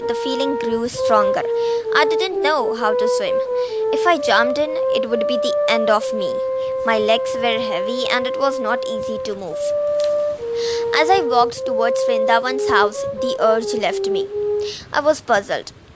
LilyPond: \new Staff \with { instrumentName = "horn" } { \time 4/4 \tempo 4 = 130 ais'2 c''4 ais'4 | a'4 g'8 a'8 b'4 c''8 b'8 | a'4 d''4 c''4 d''4~ | d''4 c''2.~ |
c''1~ | c''8 d''2 ais'4.~ | ais'4 c''2 gis'4 | cis''8 c''8 ais'8 gis'8 g'4 gis'4 | }